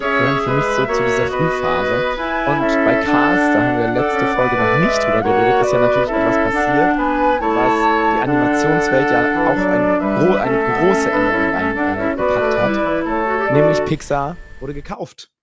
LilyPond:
<<
  \new Staff \with { instrumentName = "flute" } { \time 4/4 \tempo 4 = 138 e''2. dis''4~ | dis''4 gis''4 e''4 fis''4~ | fis''2. e''4 | fis''4 d''4 e''4 fis''4 |
gis''4 a''2 fis''4~ | fis''2 d''4 e''4~ | e''2. fis''8 e''8 | d''2 cis''4 d''4 | }
  \new Staff \with { instrumentName = "oboe" } { \time 4/4 cis''4 b'4 cis''4 b'4~ | b'2 a'2~ | a'4 d''2. | cis''4 b'4 a'2 |
b'4 cis''2 a'4~ | a'2. b'4 | a'1 | b'2 a'2 | }
  \new Staff \with { instrumentName = "clarinet" } { \time 4/4 gis'2 fis'2~ | fis'4 e'2 d'4~ | d'4 a'4 b'2 | fis'2 e'4 d'4~ |
d'4 e'2 d'4~ | d'1 | cis'8 b8 cis'8 d'8 e'8 cis'8 d'8 e'8 | fis'4 e'4. fis'16 g'16 fis'4 | }
  \new Staff \with { instrumentName = "bassoon" } { \time 4/4 cis'4 gis4 ais4 b4~ | b4 e'4 cis'4 d'4~ | d'4. cis'8 b8 a8 gis4 | ais4 b4 cis'4 d'4 |
b4 a2 d4~ | d4. e8 fis4 g4 | a4. b8 cis'8 a8 d'8 cis'8 | b8 a8 g8 e8 a4 d4 | }
>>